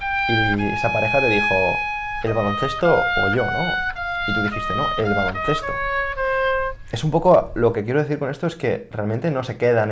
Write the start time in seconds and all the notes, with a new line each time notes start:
0.00 G5
0.58 G#5
2.26 D#5
2.82 F5
3.36 F#5
3.95 F5
4.51 D#5
5.03 F5
5.33 D#5
5.62 C#5
6.16 C5